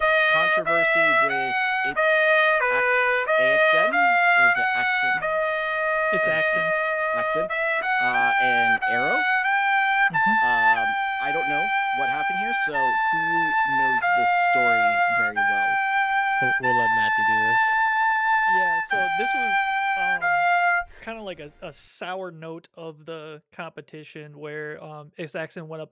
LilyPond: \new Staff \with { instrumentName = "trumpet" } { \time 4/4 \tempo 4 = 92 dis''4 e''4 fis''4 dis''4 | b'4 dis''4 f''4 fis''4 | dis''2.~ dis''8 e''8 | fis''8 g''4 fis''4 g''4 a''8~ |
a''8 g''2. a''8~ | a''4. f''2 g''8~ | g''4. a''2~ a''8~ | a''4 g''2 f''4 | }